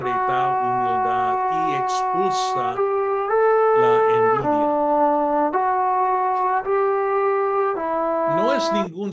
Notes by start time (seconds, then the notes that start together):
0.00 F#4
2.75 G4
3.29 A4
4.42 D4
5.52 F#4
6.64 G4
7.75 E4